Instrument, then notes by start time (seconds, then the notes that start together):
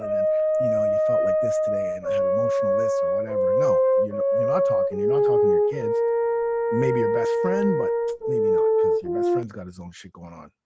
horn
0.00 D#5
2.02 C#5
3.27 C5
4.09 C#5
4.91 G#4
5.72 A#4
8.20 A4
9.04 F4